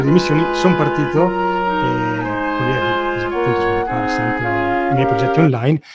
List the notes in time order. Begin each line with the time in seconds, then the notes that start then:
0.00 G#3 F4 B4 G#5
1.14 F#3 A#4 A#5
1.65 D#4
2.20 G#3 C5 G#5
2.77 F4
3.30 A#3 C#5 F#5
3.86 C4 D#4 G#4
4.41 C#4 F4 F5
4.96 G4 A#4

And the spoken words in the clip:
le dimissioni, sono partito con l'idea di appunto sviluppare sempre i miei progetti online